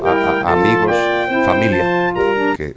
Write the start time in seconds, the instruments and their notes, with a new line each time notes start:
0.00 tuba G3, saxophone E4, clarinet A#4, trumpet G5
0.45 tuba F3, saxophone F4, clarinet A4, trumpet A5
0.87 tuba A#3, clarinet D5, trumpet G5
1.27 tuba C4, saxophone E4, clarinet C5
1.69 tuba F3, saxophone F4, trumpet A5
2.14 tuba G3, clarinet A#4, trumpet A#5
2.35 saxophone D4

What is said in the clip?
a, a- a amigos, familia, que,